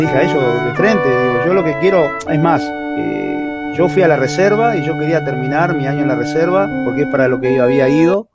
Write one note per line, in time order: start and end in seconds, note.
0.00 0.76 D3
0.00 0.39 D4
0.00 0.74 F#4
0.00 0.75 F#5
0.39 0.76 E4
0.75 1.50 B3
0.75 1.51 F#4
0.75 1.51 B4
0.75 1.49 D5
1.50 2.24 C#4
1.50 2.23 E4
1.50 7.43 A4
1.50 2.24 E5
2.23 8.14 D4
2.23 3.73 D4
2.23 7.43 F#5
3.74 5.95 D3
5.95 6.69 D4
6.70 7.41 C4
7.41 8.14 B3
7.41 8.14 B4
7.41 8.14 G#5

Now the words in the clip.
dije a ellos de frente, digo, yo lo que quiero, es más, eh, yo fui a la reserva y yo quería terminar mi año en la reserva porque es para lo que había ido.